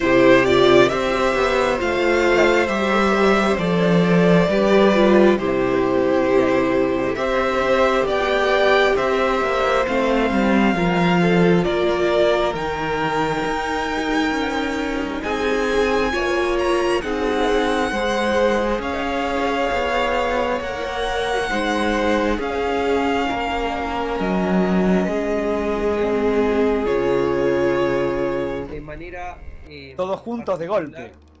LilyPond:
<<
  \new Staff \with { instrumentName = "violin" } { \time 4/4 \tempo 4 = 67 c''8 d''8 e''4 f''4 e''4 | d''2 c''2 | e''4 g''4 e''4 f''4~ | f''4 d''4 g''2~ |
g''4 gis''4. ais''8 fis''4~ | fis''4 f''2 fis''4~ | fis''4 f''2 dis''4~ | dis''2 cis''2 | }
  \new Staff \with { instrumentName = "violin" } { \time 4/4 g'4 c''2.~ | c''4 b'4 g'2 | c''4 d''4 c''2 | ais'8 a'8 ais'2.~ |
ais'4 gis'4 cis''4 gis'4 | c''4 cis''2. | c''4 gis'4 ais'2 | gis'1 | }
  \new Staff \with { instrumentName = "viola" } { \time 4/4 e'8 f'8 g'4 f'4 g'4 | a'4 g'8 f'8 e'2 | g'2. c'4 | f'2 dis'2~ |
dis'2 f'4 dis'4 | gis'2. ais'4 | dis'4 cis'2.~ | cis'4 c'4 f'2 | }
  \new Staff \with { instrumentName = "cello" } { \time 4/4 c4 c'8 b8 a4 g4 | f4 g4 c2 | c'4 b4 c'8 ais8 a8 g8 | f4 ais4 dis4 dis'4 |
cis'4 c'4 ais4 c'4 | gis4 cis'4 b4 ais4 | gis4 cis'4 ais4 fis4 | gis2 cis2 | }
>>